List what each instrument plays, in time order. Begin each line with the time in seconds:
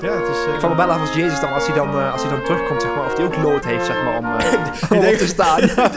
0.00 bassoon A#3, saxophone F4, oboe A#4 C#5
0.59 bassoon C4, saxophone D#4, oboe D#5
0.92 oboe G#4
1.21 bassoon C#4, saxophone C#4, oboe F5
1.53 bassoon A#3, oboe C#5
1.81 bassoon G3, oboe A#4 D#5
2.10 bassoon A3, saxophone C4, oboe C5
2.39 bassoon A#3, saxophone C#4, oboe C#5
2.71 saxophone F4, oboe A#4
2.99 bassoon D#3, saxophone F#4, oboe C5
3.29 saxophone C4, oboe A4 C#5
3.45 oboe G4 D#5
3.61 bassoon F3, saxophone F4, oboe A4 C5
3.92 saxophone D#4
4.20 bassoon A#2, saxophone D4, oboe F4 A#4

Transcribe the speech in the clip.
Ja, het is... Ik val me wel af als Jezus dan, als hij dan, als hij dan terugkomt, zeg maar, of hij ook lood heeft, zeg maar, om, om denk- op te staan.